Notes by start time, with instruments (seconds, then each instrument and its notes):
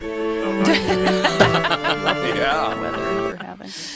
0.00 cello A3, viola E4, violin A4 C#5
0.44 cello G3
0.80 cello F#3, viola F#4, violin D5
1.23 cello E3, viola G4, violin C#5 E5
1.64 cello D3, viola A4, violin D5 F5
2.50 cello A2, violin C#5 E5
2.91 viola G4